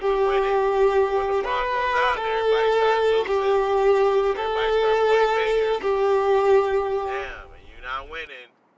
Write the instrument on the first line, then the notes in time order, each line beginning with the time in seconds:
violin
0.00 G4
1.44 B4
2.16 A4
3.27 G4
4.36 A4
5.81 G4